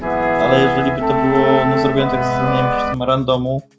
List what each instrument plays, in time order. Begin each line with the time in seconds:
0.00 bassoon E3, clarinet B3, oboe G#4, flute E5
0.97 bassoon A3, clarinet C4, oboe A4
1.95 bassoon G#3, clarinet B3, oboe B4
2.46 flute D5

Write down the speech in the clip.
ale jeżeli by to było, no zrobione tak z zadaniem jakiegoś tam randomu,